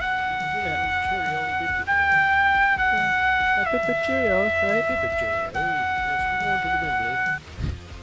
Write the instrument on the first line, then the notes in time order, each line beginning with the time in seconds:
trumpet
0.00 F#5
1.86 G5
2.78 F#5
3.65 E5
5.54 F#5